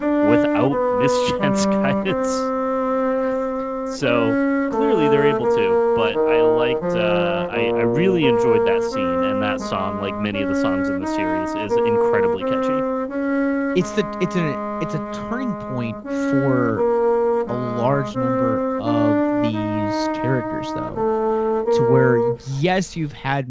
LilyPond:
\new Staff \with { instrumentName = "bassoon" } { \time 4/4 \tempo 4 = 86 d'4 b4 g4 c'4~ | c'4.~ c'16 cis'4 a4 ais16~ | ais8. dis4 f4 ais,4 ais16~ | ais8. c'4 gis4 cis'4 dis'16~ |
dis'8. ais4 c'4 cis'4 gis16~ | gis2. cis'4 | ais4 gis4 c'4 d'4 | dis'2 a4 ais4 | }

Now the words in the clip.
without Miss Jen's guidance. So clearly they're able to, but I liked, uh, I, I really enjoyed that scene and that song, like many of the songs in the series, is incredibly catchy. It's the it's a it's a turning point for a large number of these characters though to where yes you've had